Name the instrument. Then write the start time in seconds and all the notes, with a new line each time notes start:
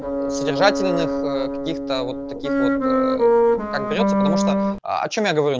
bassoon
0.00 C#3
2.42 C#4
2.79 C4
3.18 A#3
3.57 G#3
3.96 G3